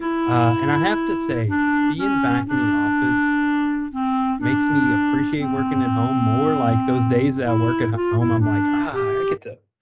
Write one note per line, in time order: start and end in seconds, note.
0.00 1.45 E4
1.47 1.95 D4
1.95 2.44 C#4
2.46 3.91 D4
3.91 4.38 C4
4.38 5.36 D4
5.37 7.43 C4
7.43 7.92 E4
7.94 8.18 F4
8.18 8.39 E4
8.39 8.88 D4
8.92 9.37 G4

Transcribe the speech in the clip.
Uh, and I have to say, being back in the office makes me appreciate working at home more. Like those days that I work at home, I'm like, ah, I get to